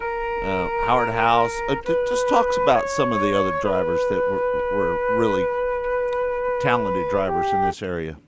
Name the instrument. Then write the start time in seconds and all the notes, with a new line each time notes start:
flute
0.00 A#4
1.84 B4
2.73 C#5
3.64 B4
7.26 G4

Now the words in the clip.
uh, Howard House. Uh, t- just talks about some of the other drivers that were were really talented drivers in this area.